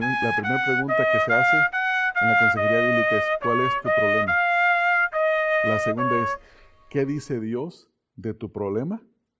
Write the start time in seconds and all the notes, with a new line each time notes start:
0.00 G#5
0.43 F#5
0.88 D#5
1.28 F5
1.72 F#5
2.14 F5
2.55 D#5
3.41 C#5
3.84 D#5
4.26 F5
5.12 D#5
5.97 C#5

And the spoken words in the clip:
la primera pregunta que se hace en la consejería bíblica es, ¿cuál es tu problema? La segunda es, ¿qué dice Dios de tu problema?